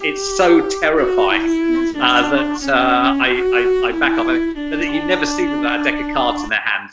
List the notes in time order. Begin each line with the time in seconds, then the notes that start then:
0.00 G4
0.97 F#4
1.30 E4
1.94 D4
2.61 C#4
3.25 F#4
3.92 E4
4.55 D4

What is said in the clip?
it's so terrifying uh, that uh, I, I, I back off. But you never see them with a deck of cards in their hand.